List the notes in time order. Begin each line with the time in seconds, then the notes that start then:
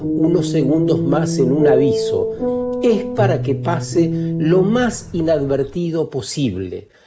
0.00 D#3
0.78 E3
1.58 A3
2.39 B3
3.17 B2
3.92 E3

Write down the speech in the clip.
unos segundos más en un aviso, es para que pase lo más inadvertido posible.